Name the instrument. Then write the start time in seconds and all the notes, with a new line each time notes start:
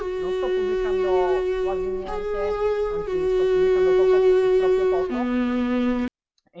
viola
0.00 F#4
2.07 G#4
3.06 F#4
5.09 B3